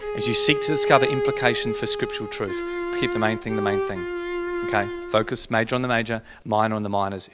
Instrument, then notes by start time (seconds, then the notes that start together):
violin
0.00 G#4
2.45 F4
3.48 G4
3.94 F4